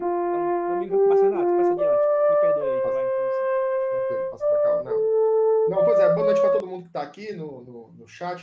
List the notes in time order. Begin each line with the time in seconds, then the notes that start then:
0.00 F4
0.89 G4
1.33 F4
1.77 D5
2.60 C5
4.40 D5
4.87 A4
5.74 D5
6.17 C#5